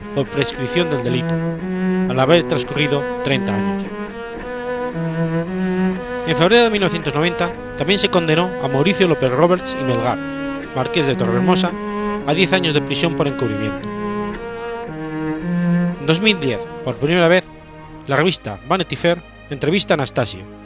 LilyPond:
\new Staff \with { instrumentName = "cello" } { \time 4/4 \tempo 4 = 113 gis8 ais8 b4 e4 fis4 | b,4 b4~ b16 g4 gis8 ais16~ | ais16 b4 e4 fis4 b8.~ | b16 ais8 gis8 ais4 b4.~ b16~ |
b2 c'4 cis'4 | ais4 fis4 gis4 cis4~ | cis4 cis'4 gis4 ais4 | dis4 f4 ais2 | }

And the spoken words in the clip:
por prescripción del delito, al haber transcurrido 30 años. En febrero de 1990 también se condenó a Mauricio López Roberts y Melgar, marqués de Torrehermosa, a 10 años de prisión por encubrimiento. En 2010, por primera vez, la revista Vanity Fair entrevista a Anastasio,